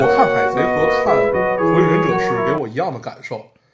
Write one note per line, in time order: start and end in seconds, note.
0.00 0.53 A#3
0.00 1.05 F#4
0.00 0.51 C#5
0.00 0.52 F#5
0.51 0.79 B3
0.51 2.08 B4
0.51 1.07 D#5
0.81 1.05 A#3
1.05 1.31 G#3
1.05 1.31 E4
1.05 1.33 E5
1.32 1.59 F#3
1.32 1.58 F#4
1.32 1.57 D#5
1.57 2.08 E3
1.57 2.10 G#4
1.57 2.58 C#5
2.08 2.58 F#3
2.08 2.36 F#4
2.08 2.58 A#4
2.36 2.58 E4